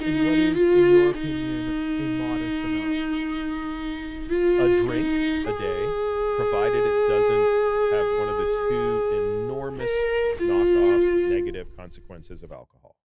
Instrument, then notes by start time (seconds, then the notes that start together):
viola
0.00 D#4
0.54 F4
1.14 D#4
4.29 F4
4.88 D#4
5.44 G#4
9.79 A#4
10.38 F4